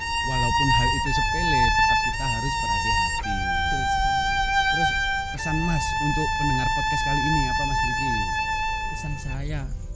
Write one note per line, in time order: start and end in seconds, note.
0.00 1.06 A#5
1.06 2.13 A5
2.13 3.20 A#5
3.22 5.37 G5
5.38 9.35 A5